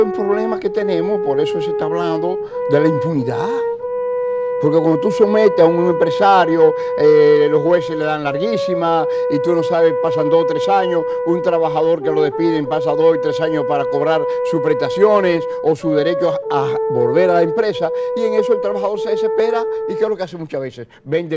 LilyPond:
\new Staff \with { instrumentName = "horn" } { \time 4/4 \tempo 4 = 95 fis'4 gis'2. | b'4 ais'4 b'2~ | b'1~ | b'4 cis''4 b'2~ |
b'2. g'8 a'8 | b'1~ | b'4 cis''4 a'2 | b'2 a'2 | }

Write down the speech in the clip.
es un problema que tenemos, por eso se está hablando de la impunidad. Porque cuando tú sometes a un empresario, eh, los jueces le dan larguísima y tú no sabes, pasan dos o tres años, un trabajador que lo despiden pasa dos o tres años para cobrar sus prestaciones o su derecho a volver a la empresa y en eso el trabajador se desespera y ¿qué es lo que hace muchas veces? Vende